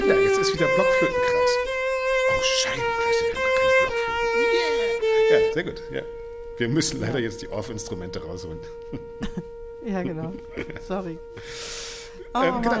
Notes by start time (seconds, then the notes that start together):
0.00 G4
0.57 C5
1.11 B4
1.65 C5
2.76 A#4
3.35 C5
3.89 A#4
5.00 A4
5.53 A#4